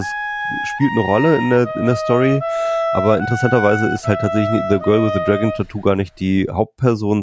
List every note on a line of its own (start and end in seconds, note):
0.00 0.79 G#5
0.79 1.59 A#5
1.63 2.39 D#5
2.39 3.18 E5
3.18 3.98 F#5
4.02 4.79 E5
4.79 5.59 D#5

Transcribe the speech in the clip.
es spielt eine Rolle in der, in der Story, aber interessanterweise ist halt tatsächlich The Girl with the Dragon Tattoo gar nicht die Hauptperson,